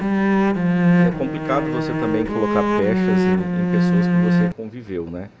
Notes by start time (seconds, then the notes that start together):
0.00 G3
0.55 F3
1.12 D#3
2.27 G#3
2.83 F#3
3.38 F3